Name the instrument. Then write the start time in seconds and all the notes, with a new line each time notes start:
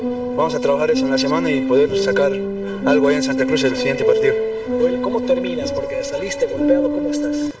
tuba
0.00 B3
0.92 C4
1.88 G3
2.81 C4
3.75 B3
3.98 A3
4.66 B3
5.60 C#4
6.57 D4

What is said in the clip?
vamos a trabajar eso en la semana y poder sacar algo ahí en Santa Cruz el siguiente partido. ¿cómo terminas? Porque saliste golpeado, ¿cómo estás?